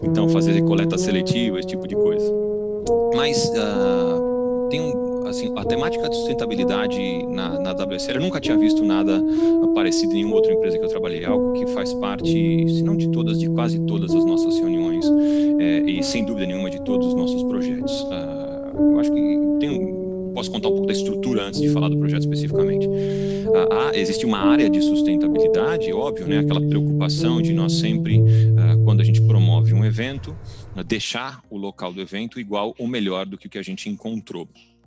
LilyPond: \new Staff \with { instrumentName = "tuba" } { \time 4/4 \tempo 4 = 64 e4 fis4 gis4 ais4 | b2 ais4 b4 | cis'4 dis'4 e'4 a4 | b4 e2 e'4 |
d'4 cis'4 b4 cis'4 | d'4 fis4 g4 d4 | g4 a4 d'4 a4 | d4 e4 a,2 | }